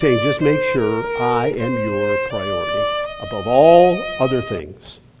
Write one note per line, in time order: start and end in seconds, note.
0.00 0.38 D5
0.40 0.77 C5
0.77 1.54 A#4
1.58 2.30 C5
2.30 3.05 D5
3.05 4.59 D#5